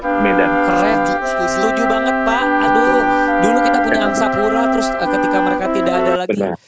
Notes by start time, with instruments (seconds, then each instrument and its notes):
0.00 bassoon B3, clarinet D4, oboe G4, flute F5
1.19 bassoon C4, clarinet C4, flute E5
2.37 bassoon B3, clarinet D4, flute G5
3.27 flute F5
3.86 bassoon C4, flute E5
4.14 clarinet C4
5.00 bassoon B3, clarinet D4, flute G5
5.61 bassoon C4, clarinet E4, flute E5
5.91 clarinet F#4, oboe A4